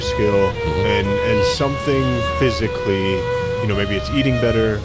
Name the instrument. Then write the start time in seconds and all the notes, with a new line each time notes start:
violin
0.00 B4
0.53 A#4
1.03 B4
1.57 C#5
2.64 B4
3.70 D#5